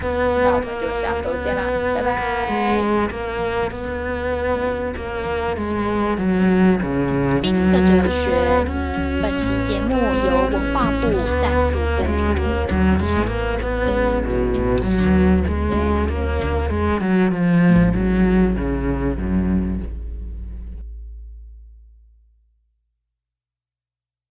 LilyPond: \new Staff \with { instrumentName = "cello" } { \time 4/4 \tempo 4 = 97 b4 ais4 b4. ais8 | gis4 ais4 b2 | ais4 gis4 fis4 cis4 | fis4 b4 cis'2 |
c'4 cis'4 b4 ais8 gis8 | ais8 fis8 gis8 ais8 b4 b,4 | fis4 gis4 ais4 gis8 fis8 | f4 fis4 cis4 fis,4 | }